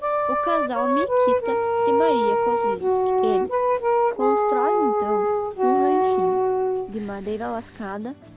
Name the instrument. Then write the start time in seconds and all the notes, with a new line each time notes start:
saxophone
0.00 D5
0.72 C#5
1.06 B4
1.40 A#4
2.77 F#4
3.48 B4
3.79 A#4
4.15 G#4
5.53 F#4